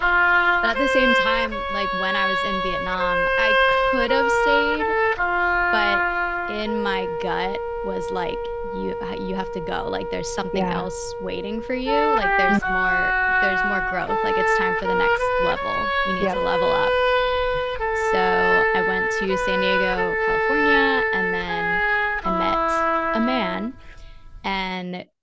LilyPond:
\new Staff \with { instrumentName = "oboe" } { \time 4/4 \tempo 4 = 81 f'4 c''4 cis''2 | c''4. ais'4 a'8 f'4~ | f'4 ais'2.~ | ais'1 |
a'8 g'8 fis'2 a'4 | ais'8 b'8 cis''4 b'2 | a'2 b'4 a'4~ | a'4 gis'4 e'2 | }